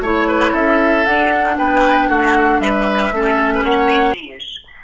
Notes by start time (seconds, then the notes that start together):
0.00 A3 E4 C#5
0.27 B4
0.52 C#4 A4 E5
1.05 D4 F#5
1.58 B3 B4 G5
2.08 A3 F#4 F#5
2.59 G3 B4 E5
3.11 A3 C#4 A4
3.54 B4
3.63 A#3 C#5 F#5